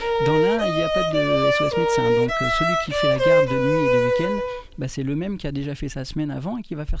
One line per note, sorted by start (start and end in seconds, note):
0.00 0.58 A#4
0.58 1.13 D#5
1.13 1.71 D5
1.71 2.28 A#4
2.28 2.86 E5
2.90 3.18 D5
3.18 3.46 C5
3.46 4.63 B4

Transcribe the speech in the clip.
dans l'un, il n'y a pas de SOS médecin. Donc euh, celui qui fait la garde de nuit et de week-end, bah, c'est le même qui a déjà fait sa semaine avant et qui va faire